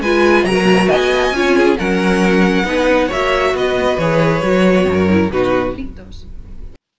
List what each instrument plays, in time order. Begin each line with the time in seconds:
0.00 cello G#3, viola F4, violin B4 G#5
0.44 cello F#3, viola F#4, violin A#4 A#5
0.88 cello B3, violin D#5 G#5
1.31 cello C#4, viola F4, violin C#5
1.56 violin G#4
1.78 cello F#3, viola C#4, violin A#4 F#5
2.63 cello B3, viola D#4, violin B4
3.07 cello A#3, viola F#4, violin C#5 E5
3.53 cello B3, violin B4 D#5
3.97 cello E3, viola G#4, violin C#5
4.42 cello F#3, viola F#4
4.85 cello F#2
4.92 violin A#4
5.08 viola E4
5.30 cello B2, viola D#4, violin F#4 B4